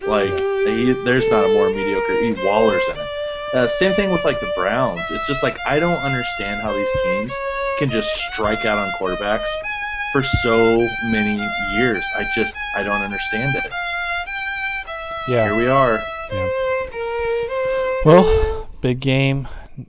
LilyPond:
\new Staff \with { instrumentName = "violin" } { \time 4/4 \tempo 4 = 103 g'2 a'4 ais'4 | c''4 d''2.~ | d''8 e''4 f''2 c''8~ | c''8 cis''4 dis''8 f''16 fis''16 f''4 dis''8~ |
dis''8 gis''4 f''4 g''4 f''8~ | f''8 g''4 gis''4 g''4 f''8~ | f''8 g''4 e''2~ e''8 | c''4 ais'4 c''4 a'4 | }